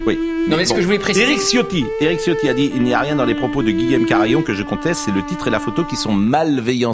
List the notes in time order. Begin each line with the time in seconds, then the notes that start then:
0.00 E4
0.69 F4
0.88 G4
1.81 A4
2.69 D4
3.58 E4
4.45 D4